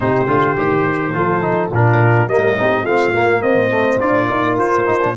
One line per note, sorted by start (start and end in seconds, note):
0.00 0.26 C3
0.00 0.26 D#4
0.00 1.15 G4
0.00 1.71 C5
0.26 0.55 D3
0.26 0.56 F4
0.57 1.13 D#3
0.57 1.14 G4
1.13 1.70 F3
1.13 1.41 F4
1.13 1.71 A4
1.41 1.70 D#4
1.71 2.26 A#2
1.71 2.29 D4
1.71 2.28 F4
1.71 2.28 A#4
2.26 2.55 G3
2.26 2.57 A#3
2.26 2.58 A#4
2.26 2.85 D#5
2.57 2.84 C4
2.57 2.86 D#4
2.57 2.83 G4
2.83 3.12 A3
2.83 3.13 C4
2.83 3.40 F4
2.83 3.42 F5
3.13 3.70 A#3
3.13 3.42 A#3
3.42 3.99 C4
3.42 4.28 C5
3.42 3.99 D#5
3.70 3.98 A3
4.00 4.29 D4
4.00 4.85 F4
4.00 4.57 D5
4.29 4.58 D#4
4.29 5.15 A#4
4.58 5.15 F4
4.58 5.15 C5
4.85 5.00 D#4
5.01 5.15 D4